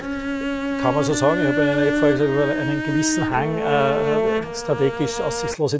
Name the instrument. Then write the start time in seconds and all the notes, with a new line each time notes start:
cello
0.00 C#4
1.10 D4
2.19 D#4
3.34 A3
4.42 A#3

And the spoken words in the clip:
kann man so sagen. Ich habe in einer vorher gesagt, einen gewissen Hang, äh, strategisch aussichtslose